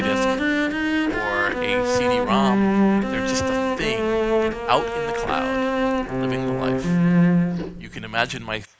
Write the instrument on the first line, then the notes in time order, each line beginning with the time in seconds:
cello
0.00 C4
0.38 D4
0.71 D#4
1.13 F4
1.53 B3
2.27 G3
3.02 C4
3.80 A3
4.52 A#3
5.30 C4
6.07 C3
6.82 F3